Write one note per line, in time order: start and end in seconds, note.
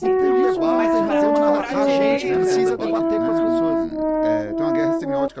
0.02 0.56 F#4
0.56 1.08 E4
1.08 1.64 D4
1.68 2.20 C#4
2.20 2.76 F#4
2.79 3.89 E4
3.89 4.45 D#4
4.46 5.01 E4
5.01 5.28 C#4